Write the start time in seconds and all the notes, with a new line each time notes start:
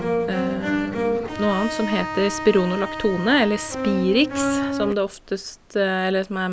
0.00 A#3
0.31 C4
0.62 D4
0.94 A#3
1.28 D#4
3.70 C4
4.29 C#4